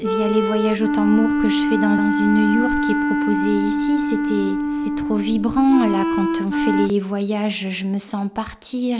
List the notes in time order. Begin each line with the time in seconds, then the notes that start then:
0.00 A4
0.78 D4
5.68 E4
6.46 D4